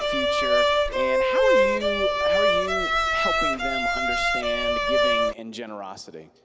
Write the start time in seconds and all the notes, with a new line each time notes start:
0.00 D5
0.91 C5
1.80 D5
2.67 E5
3.58 F5
4.42 D5